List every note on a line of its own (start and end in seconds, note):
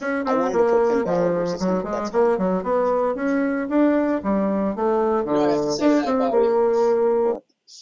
0.00 0.24 C#4
0.24 0.50 C4
0.52 1.05 A#3
1.05 1.57 F3
1.59 1.83 F#3
1.83 2.09 G#3
2.12 2.38 A#3
2.38 2.63 F#3
2.63 3.15 B3
3.15 3.67 C#4
3.69 4.21 D4
4.23 4.75 G3
4.75 5.24 A3
5.24 5.77 D3
5.79 6.05 D4
6.05 6.31 C4
6.31 7.35 A#3